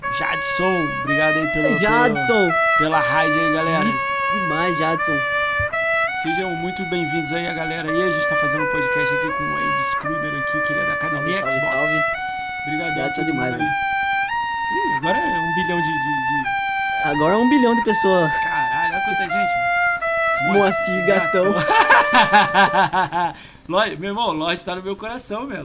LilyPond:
\new Staff \with { instrumentName = "trumpet" } { \time 4/4 \tempo 4 = 84 cis''4. dis''8 e''4 fis''8 e''8 | d''4 cis''2 d''4 | e''8 fis''16 g''16 fis''2 d''4 | b'4 cis''4 d''2 |
e''4 fis''2 g''4 | ais''4 a''2 g''4 | ais''4 a''4. g''8 f''4 | e''8 f''16 g''16 e''4 d''2 | }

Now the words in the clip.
Jadson, obrigado aí pelo. Jadson! Pelo, pela raid aí, galera. Demais, Jadson. Sejam muito bem-vindos aí, a galera aí. A gente tá fazendo um podcast aqui com o Ed Scriber aqui, que ele é da academia salve, Xbox. Salve, salve. Obrigadão, Jadson demais, aí. Ih, agora é um bilhão de, de, de... Agora é um bilhão de pessoas. Caralho, olha quanta gente, meu. Moacir Gatão. gatão. Lorde, meu irmão, Lorde tá no meu coração, meu.